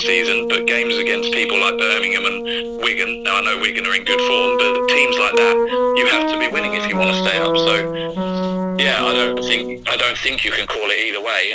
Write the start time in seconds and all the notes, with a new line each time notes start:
0.00 A#3
4.05 B3
5.31 A#3
5.68 B3
6.11 D#4
6.50 G#3
6.91 F#3
7.31 E3
8.14 F#3
8.95 B2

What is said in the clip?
season. But games against people like Birmingham and Wigan, now I know Wigan are in good form, but teams like that, you have to be winning if you want to stay up. So yeah, I don't think I don't think you can call it either way.